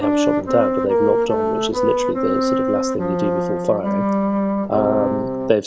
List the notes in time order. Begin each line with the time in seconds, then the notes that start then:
0.00 D4
0.46 C4
0.88 A#3
1.27 A3
1.72 B3
2.13 C4
2.97 F3
3.82 G3
4.69 C3